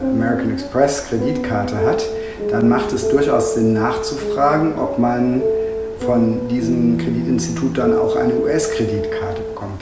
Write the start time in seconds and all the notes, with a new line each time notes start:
0.00 C4
0.57 C#4
1.18 B3
1.76 A3
2.38 G#3
3.00 A3
4.18 G#3
4.81 C#4
5.38 A3
5.99 B3
6.58 E3
7.79 A3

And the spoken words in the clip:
American Express Kreditkarte hat, dann macht es durchaus Sinn nachzufragen, ob man von diesem Kreditinstitut dann auch eine US-Kreditkarte bekommt.